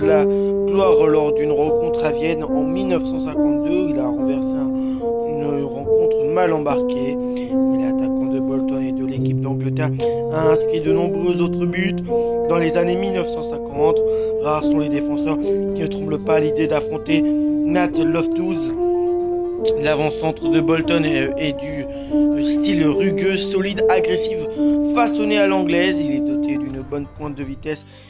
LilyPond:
\new Staff \with { instrumentName = "tuba" } { \time 4/4 \tempo 4 = 72 g4 a4 ais4 c'4 | d'4 c'4 ais4 a4 | b4 c'2 c4 | ais8 a8 g8 f4 ais4.~ |
ais8 a4 d'4 g4 a8~ | a8 d'4 e'4 f'4 a8~ | a8 e'8 d'16 e'16 cis'4 d'4 g8~ | g8 a4 d'2~ d'8 | }